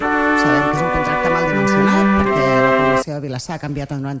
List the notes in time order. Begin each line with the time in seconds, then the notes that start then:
0.00 D4 F#4 A4 D5
0.75 B3 B4
1.51 G3 G4
2.25 C4 C5 E5